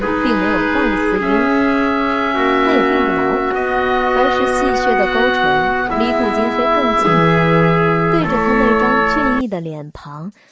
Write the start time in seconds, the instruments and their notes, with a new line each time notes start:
0.00 double bass G#3, clarinet D#4, trumpet G#4, oboe B4
1.19 clarinet C#4, double bass C#4, oboe E5
2.34 double bass A#3, trumpet F#4
3.53 double bass B3, clarinet B3, oboe D#5
4.72 oboe F#5
5.89 double bass G#3, trumpet E4, oboe E5
7.04 double bass E3, clarinet E4, trumpet G#4
8.23 double bass A3, trumpet A4, oboe C#5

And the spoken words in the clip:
并没有半丝晕红。他也并不恼火，而是戏谑的勾唇，离顾金飞更近一步，对着他那张俊逸的脸庞